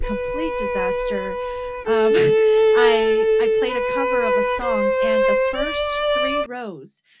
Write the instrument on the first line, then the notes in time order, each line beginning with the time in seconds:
violin
0.02 B4
1.85 A4
3.68 B4
4.62 C5
5.54 D5